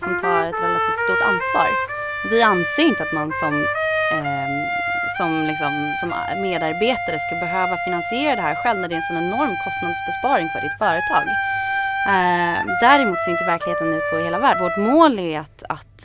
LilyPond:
\new Staff \with { instrumentName = "trumpet" } { \time 4/4 \tempo 4 = 128 f'8 g'8 a'4 ais'4 c''4 | d''2. c''8 d''8 | dis''4 f''2 g''4~ | g''4 f''2.~ |
f''2. g''4~ | g''2. gis''4 | g''2 a''4 f''4 | e''4 d''2 e''4 | }